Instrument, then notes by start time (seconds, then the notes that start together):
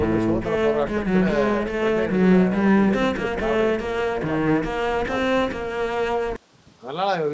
cello
0.00 A2
0.44 A3
0.87 G#3
1.06 F#3
1.28 G#3
1.67 A3
2.09 F#3
2.52 G3
2.94 C4
3.16 A#3
3.40 A3
3.79 A#3
4.22 D#3
4.63 A#3
5.08 C4
5.51 A#3